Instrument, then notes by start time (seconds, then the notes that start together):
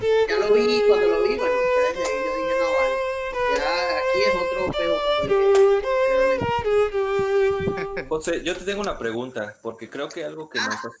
violin
0.00 A4
0.28 G#4
1.38 B4
1.94 C5
3.33 B4
3.59 C5
4.73 D5
5.27 G4
5.83 C5
6.38 A#4
6.64 G#4
6.91 G4